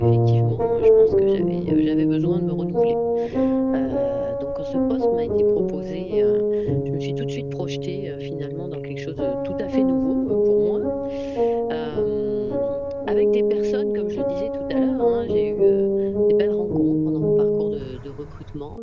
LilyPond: \new Staff \with { instrumentName = "tuba" } { \time 4/4 \tempo 4 = 108 ais,4 ais8 a8 g8 f8 dis4 | f4 ais4 c'4 cis'4~ | cis'8 c'8 ais8 gis8 fis4 gis4 | cis1~ |
cis8 cis'4 c'4 gis4 cis'8~ | cis'8 ais4 gis4 cis'4 gis8~ | gis4. cis'4 c'8 ais8 gis8 | g4 gis4 dis4 gis4 | }